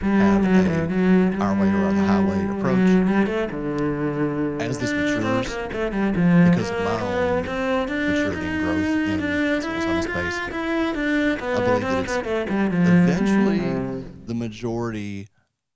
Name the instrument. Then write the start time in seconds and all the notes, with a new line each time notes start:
cello
0.01 G3
0.43 F#3
0.67 E3
0.88 F#3
1.33 G3
2.64 F#3
3.07 G3
3.26 A3
3.51 D3
4.80 D4
5.22 C4
5.47 A#3
5.73 A3
5.92 G3
6.15 F3
6.59 A#3
6.99 B3
7.46 C4
7.88 D4
8.34 D#4
9.19 D4
9.61 E4
10.06 F4
10.51 E4
10.94 D4
11.39 B3
11.82 C4
12.06 B3
12.24 A3
12.49 G3
12.70 F3
13.15 G3
13.57 C3